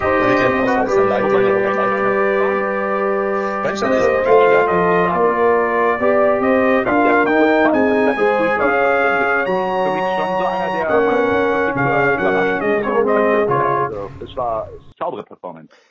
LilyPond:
<<
  \new Staff \with { instrumentName = "trumpet" } { \time 4/4 \tempo 4 = 138 dis''2 d''2~ | d''1~ | d''8. dis''4 f''4 dis''4 d''16~ | d''2~ d''8. dis''4 f''16~ |
f''8. g''4 gis''2 f''16~ | f''4.~ f''16 ais''2~ ais''16~ | ais''4 fis''2 f''4 | fis''4 dis''8 cis''8 dis''4 cis''4 | }
  \new Staff \with { instrumentName = "horn" } { \time 4/4 c''4. b'16 a'16 b'2~ | b'1~ | b'8. c''2 a'4 ais'16~ | ais'4.~ ais'16 d''4 c''4 ais'16~ |
ais'4.~ ais'16 gis'4 c''4 cis''16~ | cis''1~ | cis''4 ais'2 gis'4 | ais'4 gis'2. | }
  \new Staff \with { instrumentName = "trombone" } { \time 4/4 g'4. fis'8 g'2~ | g'1~ | g'4.~ g'16 f'2~ f'16~ | f'4.~ f'16 g'2 f'16~ |
f'8. dis'2 gis'4~ gis'16~ | gis'4.~ gis'16 fis'2~ fis'16~ | fis'4 cis'2.~ | cis'4. c'16 ais16 c'4 f'4 | }
  \new Staff \with { instrumentName = "tuba" } { \time 4/4 dis'8 d'8 c'4 g2~ | g1~ | g8. c'8 ais8 a4 f4 ais16~ | ais4.~ ais16 b4 c'4 d'16~ |
d'8. dis'4 c'4 gis4 cis'16~ | cis'4.~ cis'16 fis2~ fis16~ | fis4 ais8 b8 cis'4 cis4 | fis4 gis2 cis4 | }
>>